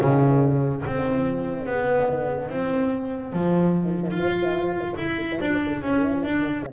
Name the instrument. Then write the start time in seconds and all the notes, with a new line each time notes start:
double bass
0.00 C#3
0.86 C4
1.66 B3
2.49 C4
3.32 F3
4.11 F4
4.97 E4
5.40 D4
5.81 C#4
6.23 D4